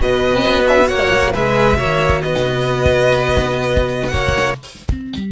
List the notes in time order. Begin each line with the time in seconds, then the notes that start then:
0.00 B2 F#4 B4 D#5
0.47 B3
0.67 E5
0.87 A#3 C#5 F#5
1.32 G#3 G#4 B4 E5
1.75 A#3 F#4 C#5
2.21 B3 B4 D#5
4.07 A#3 C#5 F#5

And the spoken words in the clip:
e constância.